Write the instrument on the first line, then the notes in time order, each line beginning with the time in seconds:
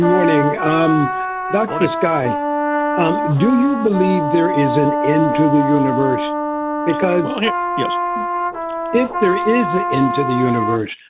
trombone
0.01 D4
0.57 F#4
1.68 E4
2.23 D4
3.35 C#4
3.91 D4
7.44 F4
8.53 E4
9.12 F4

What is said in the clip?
morning. Um, Dr. Morning. Sky, um, do you believe there is an end to the universe? Because Well, here, yes. if there is an end to the universe,